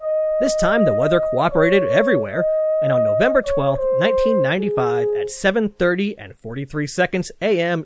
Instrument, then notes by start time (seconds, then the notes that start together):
horn
0.00 D#5
1.50 C#5
2.30 D#5
3.43 C#5
3.77 C5
4.55 G#4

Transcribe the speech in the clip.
This time, the weather cooperated everywhere, and on November 12, 1995, at 7:30 and 43 seconds a.m.